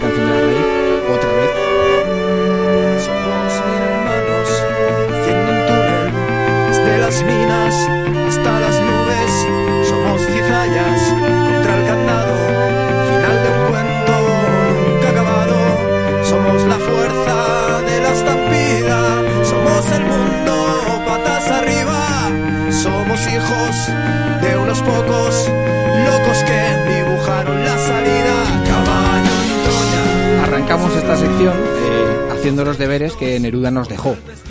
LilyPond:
<<
  \new Staff \with { instrumentName = "violin" } { \time 4/4 \tempo 4 = 59 d''2. e''4~ | e''4 f''4 g''4 a''4 | ais''2 a''2 | g''4. f''8 e''8 d''4.~ |
d''8 dis''4 f''4 d''4 dis''8~ | dis''8 f''4 g''2~ g''8~ | g''4 gis''2 f''4 | fis''4 f''4 dis''4 cis''4 | }
  \new Staff \with { instrumentName = "violin" } { \time 4/4 a'4 b'8 cis''8 d''2 | cis''4 d''4 c''2 | d''4 c''2 d''4~ | d''4. c''2 b'8~ |
b'8 c''2 ais'4.~ | ais'1 | c''2. gis'4 | ais'4 gis'4. fis'8 f'4 | }
  \new Staff \with { instrumentName = "viola" } { \time 4/4 fis'4. g'8 a'4 b'4 | a'2 g'4 f'4~ | f'4 g'4 f'2 | g'4. a'2 g'8~ |
g'4. f'2 dis'8~ | dis'4 d'8 dis'2~ dis'8~ | dis'2. cis'4~ | cis'2 c'4 gis4 | }
  \new Staff \with { instrumentName = "cello" } { \time 4/4 d'8 cis'8 b4 fis4 g4 | a4 d'4 e'4 f'4 | d'4 e'4 f'8 e'8 d'8 c'8 | b8 c'8 b8 a8 g8 f4 g8~ |
g8 c'8 ais8 a4 ais8 gis8 g8 | dis8 ais4 dis4 dis'4 d'8 | c'8 ais8 gis2 cis'8 b8 | fis4 gis8 fis8 gis8 fis,8 cis4 | }
>>